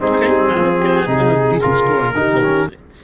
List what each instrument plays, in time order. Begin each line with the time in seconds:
0.00 tuba G#3, trombone C4, horn D#4, trumpet G#4
0.26 tuba G3
0.54 tuba F3, horn F4
0.78 horn G4
1.06 tuba C3, trombone D#4, horn G#4
1.60 tuba C#3, trombone F4, trumpet A#4
2.13 tuba D#3, trombone D#4, horn G4
2.43 trombone C#4